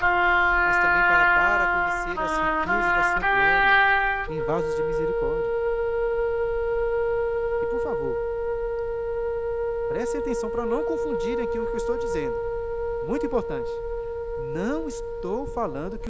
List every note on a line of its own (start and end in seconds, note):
0.00 2.14 F4
2.14 2.66 D#4
2.66 3.20 F4
3.21 4.28 G4
4.28 16.06 A#4